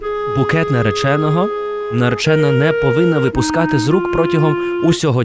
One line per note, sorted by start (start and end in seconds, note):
0.01 2.23 G#4
2.24 3.33 A#4
3.33 3.88 D#4
3.88 4.99 F4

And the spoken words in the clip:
букет нареченого наречена не повинна випускати з рук протягом усього